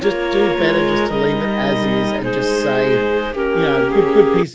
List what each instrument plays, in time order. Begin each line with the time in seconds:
0.00 cello A#3, viola F4, violin A#4, clarinet C#5
0.59 cello G#3
1.09 cello G3, clarinet D#5
1.16 viola D#4
2.22 cello G#3, violin G#4, clarinet C5
3.33 cello A#3, viola C#4, violin G4, clarinet A#4
3.90 clarinet G#4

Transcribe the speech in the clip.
just do better just to leave it as is and just say, you know, good good piece